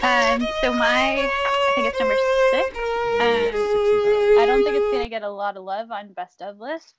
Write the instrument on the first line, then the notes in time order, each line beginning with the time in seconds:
violin
0.00 C#5
0.40 D#5
1.15 C#5
1.92 C5
2.73 A#4
3.51 G#4